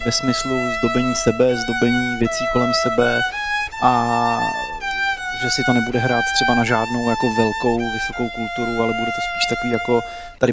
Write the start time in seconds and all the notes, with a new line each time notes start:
0.00 E5
1.48 F#5
2.24 E5
2.98 F#5
3.31 G#5
3.71 A5
4.80 G5
5.17 F#5
5.92 G5
6.66 A5
7.79 G5
8.12 F5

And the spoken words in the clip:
ve smyslu zdobení sebe, zdobení věcí kolem sebe a že si to nebude hrát třeba na žádnou jako velkou, vysokou kulturu, ale bude to spíš takový jako, tady